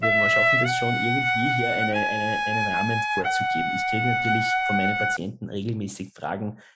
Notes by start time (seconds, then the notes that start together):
0.02 E5
0.65 F#5
1.93 G#5
3.23 F#5